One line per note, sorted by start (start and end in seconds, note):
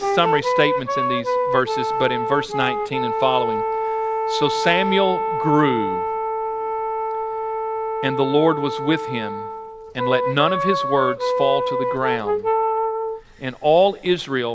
0.00 0.21 G4
0.21 0.41 A4
0.41 0.83 B4
0.84 1.22 C#5
1.22 1.63 B4
1.63 2.46 A4
2.47 2.89 G#4
2.89 9.93 A4
9.96 10.35 B4
10.35 11.17 C#5
11.17 11.99 B4
12.00 12.21 A4
12.23 12.41 G#4
12.41 13.24 A4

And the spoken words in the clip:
summary statements in these verses, but in verse 19 and following. So Samuel grew, and the Lord was with him, and let none of his words fall to the ground and all Israel